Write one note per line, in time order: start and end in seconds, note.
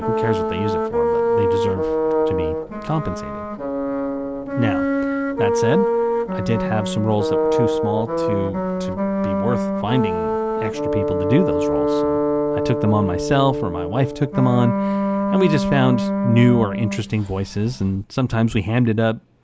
0.00 0.90 A3
0.91 1.75 A#3
1.75 2.64 D#3
2.69 3.57 G#3
3.57 4.45 C#3
4.45 5.35 C#4
5.36 6.25 A#3
6.26 7.16 F#3
7.16 8.05 D#3
8.05 8.50 E3
8.52 8.95 F#3
8.95 9.84 G3
9.86 10.72 A3
10.72 14.30 D3
14.32 17.00 G3